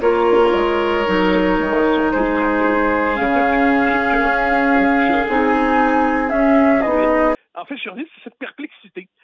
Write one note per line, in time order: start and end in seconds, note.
0.00 0.53 A#3
0.00 1.05 F4
0.00 2.12 A#4
0.00 2.11 C#5
0.53 1.06 G#3
1.05 1.59 F#3
1.05 3.14 D#4
1.59 2.12 D#3
2.11 3.19 G#3
2.11 7.35 G#4
2.11 3.16 C5
3.14 4.21 C#3
3.14 5.25 C#4
3.14 5.26 F5
4.21 5.26 C#4
5.28 6.32 C4
5.28 6.28 D#4
5.28 6.29 G#5
6.28 6.81 C#4
6.28 6.84 C#4
6.28 6.81 E5
6.81 7.35 B3
6.81 7.35 D#4
6.81 7.34 D#5